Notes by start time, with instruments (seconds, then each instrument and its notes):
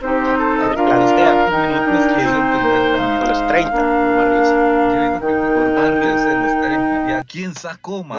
0.00 bassoon C4, clarinet D#4, oboe G4, flute C5
0.38 oboe A4
0.58 flute D#5
0.75 bassoon D4, clarinet F4, oboe A#4, flute F5
1.48 clarinet D#4, bassoon D#4, flute G5
1.85 bassoon D4
2.23 bassoon C4, oboe C5
2.62 bassoon A#3
2.97 bassoon G#3, flute F5
3.71 bassoon A#3, clarinet D4, oboe A#4
5.20 bassoon D#3, clarinet D#4, flute G5
6.69 bassoon D#4